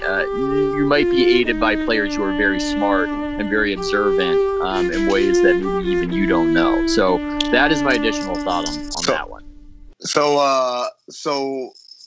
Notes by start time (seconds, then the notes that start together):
0.00 G4
0.95 F4
1.44 D#4
1.91 D4
3.76 G4
4.71 F4
4.92 E4
5.15 F4
5.63 G4
5.83 F4
6.10 E4
7.05 D4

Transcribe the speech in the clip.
Uh, you might be aided by players who are very smart and very observant um, in ways that maybe even you don't know. So that is my additional thought on, on So- that one. So, uh, so,